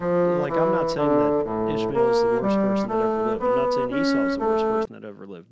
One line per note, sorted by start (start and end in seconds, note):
0.00 0.48 F3
0.48 0.96 E3
0.96 1.44 D3
1.44 1.92 A2
1.94 2.41 A#3
2.41 2.87 G3
2.87 3.36 A3
3.39 3.88 B3
3.90 4.38 C#4
4.38 4.85 A3